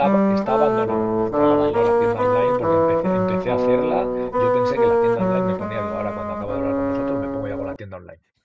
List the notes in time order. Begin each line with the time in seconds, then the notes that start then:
0.02 G3
0.45 A3
0.86 A2
1.31 D3
1.72 A#3
2.16 B3
2.61 E3
3.02 F#3
3.44 B2
4.31 B3
4.75 A#3
5.18 F#3
5.58 G#3
6.46 C#3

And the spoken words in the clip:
Está, abandonado, ¿eh? Está ah, abandonado la tienda online porque empecé, empecé a hacerla. Yo pensé que la tienda online me ponía, digo, ahora cuando acabo de hablar con vosotros me pongo y hago la tienda online